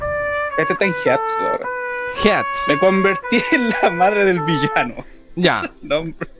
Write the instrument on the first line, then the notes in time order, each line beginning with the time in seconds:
trumpet
0.00 D5
0.50 C#5
0.81 B4
1.05 A4
1.63 B4
2.15 C#5
3.22 B4
4.36 A4